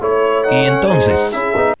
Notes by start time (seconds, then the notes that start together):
0.00 A3 E4 C#5
0.43 D#4 F#5
0.65 C#4
0.86 G#3 D#4 C5 G#5
1.09 F#5
1.32 C#4 E4 G#4 E5
1.56 B3 D#4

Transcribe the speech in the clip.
Y entonces,